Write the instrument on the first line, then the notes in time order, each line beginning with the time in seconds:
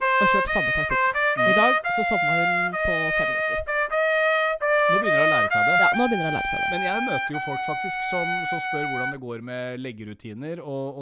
trumpet
0.00 C5
0.46 D#5
0.89 C5
1.13 D5
1.36 D#5
1.84 F5
2.72 D#5
3.66 D5
3.90 D#5
4.60 D5
5.03 D#5
5.50 F5
5.93 G5
7.33 F#5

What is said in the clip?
og kjørt samme taktikk. Og Mm. i dag så sovna hun på fem minutter. Nå begynner hun å lære seg det. Ja, nå begynner hun å lære seg det. Men jeg møter jo folk faktisk som, som spør hvordan det går med leggerutiner, og,